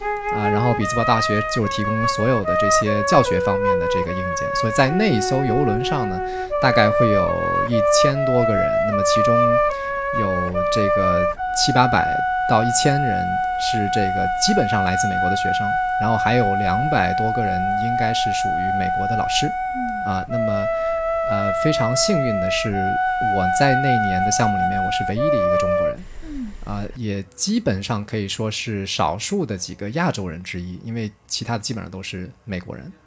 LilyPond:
\new Staff \with { instrumentName = "flute" } { \time 4/4 \tempo 4 = 74 gis'4 dis''4 cis''4 dis''8 cis''8 | b'4 cis''4 fis'2 | d''4 cis''8 d''8 e''4 d''4 | cis''4 d''4 fis''2~ |
fis''1~ | fis''1~ | fis''4 e''2. | fis''2. d''4 | }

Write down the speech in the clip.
啊，然后匹兹堡大学就是提供所有的这些教学方面的这个硬件，所以在那一艘游轮上呢，大概会有一千多个人，那么其中有这个七八百到一千人是这个基本上来自美国的学生，然后还有两百多个人应该是属于美国的老师，啊，那么呃非常幸运的是，我在那年的项目里面我是唯一的一个中国人，啊、也基本上可以说是少数的几个亚洲人之一，因为其他的基本上都是美国人。